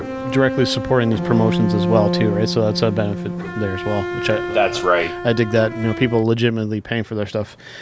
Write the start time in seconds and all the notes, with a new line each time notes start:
0.00 C4
1.15 F3
3.45 F4
5.67 E4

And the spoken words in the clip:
directly supporting these promotions as well, too, right? So that's a benefit there as well. Which I That's right. I dig that. You know, people legitimately paying for their stuff